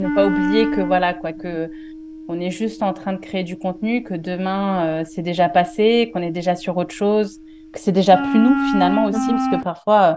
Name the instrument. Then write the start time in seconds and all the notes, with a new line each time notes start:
clarinet
0.00 D4
0.99 D#4
8.11 C#4
9.11 C4